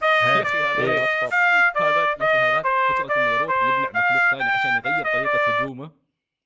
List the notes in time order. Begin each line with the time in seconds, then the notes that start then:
0.01 D#5
0.43 D5
0.86 D#5
1.30 F5
1.74 D5
2.19 D#5
2.63 C5
3.08 D5
3.48 C5
3.94 F5
4.38 G5
4.84 F5
5.04 D#5
5.24 D5